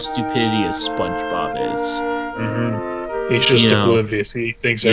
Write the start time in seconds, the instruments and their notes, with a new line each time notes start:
0.00 clarinet D#4, bassoon D#4, oboe A#4, flute G5
0.78 bassoon A3, oboe C5, flute F5
1.55 bassoon A#3, clarinet D4, oboe A#4
2.32 bassoon C4, clarinet D#4, flute D#5
2.71 clarinet F4, oboe A4
3.08 bassoon A#3, clarinet G4, oboe A#4